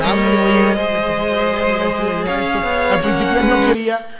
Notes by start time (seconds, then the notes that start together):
0.00 G3 A#4 C#5 D#5
0.75 G#3 G#4 C5
2.25 C#4 C#5 F5
2.63 B3
3.00 A#3 C#4 F#5
3.38 G#3 B4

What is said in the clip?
hablo, le digo, oye, Eder, le presento la idea, mira, esta es la idea de esto. Al principio él no quería